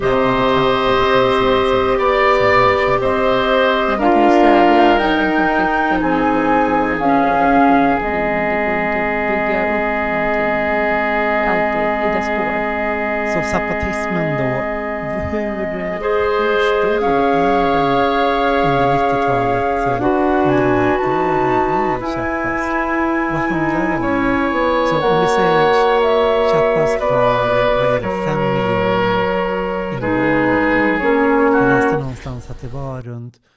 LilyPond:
<<
  \new Staff \with { instrumentName = "flute" } { \time 4/4 \tempo 4 = 60 dis''2 d''4 dis''4 | f''4 g''4 gis''4 f''4 | dis''1~ | dis''1~ |
dis''4 f''2. | fis''8 gis''8 a''4 gis''2~ | gis''4 fis''4 e''4 d''4 | cis''2 b'4 cis''4 | }
  \new Staff \with { instrumentName = "oboe" } { \time 4/4 c''2 d''4 c''4 | ais'2 gis'2~ | gis'1~ | gis'1 |
c''4 cis''2. | b'1 | cis''2. b'4 | ais'2 gis'4. fis'8 | }
  \new Staff \with { instrumentName = "clarinet" } { \time 4/4 g'1 | f'4 dis'2 cis'4 | c'1~ | c'1 |
gis'1 | fis'2 e'2~ | e'4 fis'2.~ | fis'2 dis'4 cis'4 | }
  \new Staff \with { instrumentName = "bassoon" } { \time 4/4 c4 c'4 b4 c'4 | d'4 dis'4 c'4 cis'4 | gis1~ | gis1~ |
gis4 cis'2. | d'4 dis'4 e'4. dis'8 | cis'8 b8 ais2 b4 | fis2 gis4 ais4 | }
>>